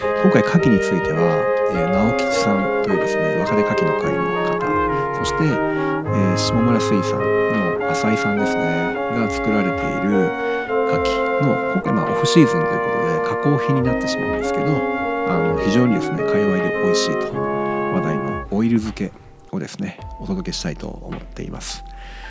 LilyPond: <<
  \new Staff \with { instrumentName = "trumpet" } { \time 4/4 \tempo 4 = 104 dis''2. f''4~ | f''4 dis''4 c''4 cis''4 | c''8 ais'2 gis'4.~ | gis'8 dis''4 f''4 fis''4 f''8~ |
f''4. fis''4 f''4.~ | f''8 d''2.~ d''8 | dis''4 f''2 dis''8 f''16 fis''16 | dis''2 cis''2 | }
  \new Staff \with { instrumentName = "horn" } { \time 4/4 c''4 ais'4 c''4 cis''4~ | cis''8 c''8 ais'4 gis'2~ | gis'4. g'4 dis'4 gis'8~ | gis'1~ |
gis'4. ais'4 c''4.~ | c''8 ais'2.~ ais'8~ | ais'8 gis'4. ais'4. fis'8 | gis'4. fis'8 f'2 | }
  \new Staff \with { instrumentName = "trombone" } { \time 4/4 gis'4 ais'4 gis'2 | cis'4 dis'2 cis'8 dis'8 | f'4. dis'8 cis'8 c'4.~ | c'4. cis'4 dis'4 cis'8~ |
cis'2~ cis'8 c'4.~ | c'8 f'2.~ f'8 | dis'4 cis'2.~ | cis'4 c'4 gis2 | }
  \new Staff \with { instrumentName = "tuba" } { \time 4/4 gis4 g4 gis4 cis'8 c'8 | ais8 gis8 g4 gis8 g8 f4 | dis8 cis4 dis4 gis,4.~ | gis,8 gis4 cis'4 c'4 cis'8~ |
cis'4. ais4 a4.~ | a8 ais2.~ ais8 | c'4 cis'8 c'8 ais8 gis8 fis8 dis8 | gis8 fis8 gis4 cis2 | }
>>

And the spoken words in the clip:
今回牡蠣については、えー、直吉さんというですね若手牡蠣の会の方。そして、えー、下村水産の浅井さんですねが作られている牡蠣の今回まあオフシーズンということで加工品になってしまうんですけどあの非常にですね界隈で美味しいと話題のオイル漬けをですねお届けしたいと思っています。